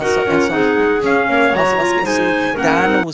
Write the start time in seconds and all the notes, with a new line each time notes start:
0.00 D#4 F#4 A#4 F#5
0.26 C#4 F4
0.48 C4 D#4 G#4
0.77 G#3
1.02 C#4 F5
1.27 A#3 C#5
1.53 F#3 F#4 A#5
1.78 F4
2.02 G#3 D#4 C5 G#5
2.53 A#3 C#4 A#4 F#5
2.81 C4 D#4